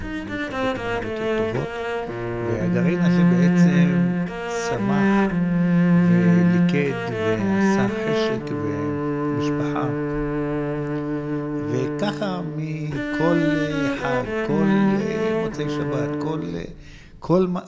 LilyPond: \new Staff \with { instrumentName = "cello" } { \time 4/4 \tempo 4 = 116 dis'8 d'8 c'8 ais8 a4 ais4 | ais,4 f2.~ | f16 ais4 g4 f4.~ f16~ | f4~ f16 ais8 a8 g4 a8.~ |
a16 d2.~ d8.~ | d1~ | d4 d'4. cis'8 b8 a8 | g4 a4 d2 | }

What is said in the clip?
והיו הרבה קומונריות טובות, והגרעין הזה בעצם צמח וליכד ועשה חשק ומשפחה. וככה מכל אה, חג, כל אה, מוצאי שבת, כל, אה, כל